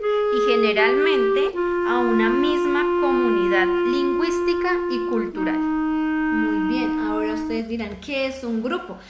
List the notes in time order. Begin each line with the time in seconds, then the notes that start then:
0.00 G#4
0.75 G4
1.53 F4
5.33 D#4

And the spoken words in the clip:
y generalmente a una misma comunidad lingüística y cultural. Muy bien, ahora ustedes dirán, ¿qué es un grupo?